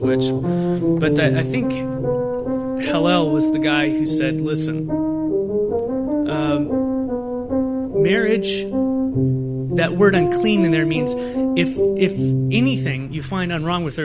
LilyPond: \new Staff \with { instrumentName = "tuba" } { \time 4/4 \tempo 4 = 148 c4 f4 e8 d8 c4 | c'4 b4 c'4 d'4 | dis'2 dis2 | dis'4 g8 gis8 ais8 c'8 d'8 dis'8 |
d'8 c'4 b4 c'4 g8~ | g4. c'4 c4. | f4 f'4 e'4 b4 | c'4 g4 c2 | }